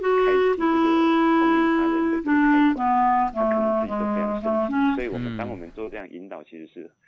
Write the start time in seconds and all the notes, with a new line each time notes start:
0.00 F#4
0.57 E4
2.23 D4
2.75 B3
3.33 A3
3.86 G#3
4.41 A3
4.68 C#4